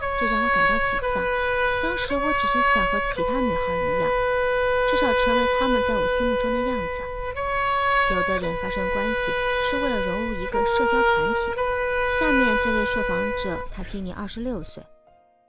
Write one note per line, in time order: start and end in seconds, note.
0.00 1.02 C#5
1.02 2.07 B4
2.09 3.14 C#5
3.16 7.35 B4
7.35 8.40 C#5
8.42 10.52 B4
10.52 11.56 A#4
11.56 13.67 B4